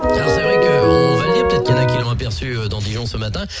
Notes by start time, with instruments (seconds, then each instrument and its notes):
0.00 tuba B3, trombone D#4, horn G#4, trumpet D#5
0.21 tuba A#3, trombone C#4, horn G4
0.41 tuba G#3, trombone B3, horn G#4
0.59 tuba F#3
0.81 tuba E3, trumpet C#5
1.22 tuba F#3, trombone A#3, horn F#4
1.64 tuba B2, trombone D#4, trumpet B4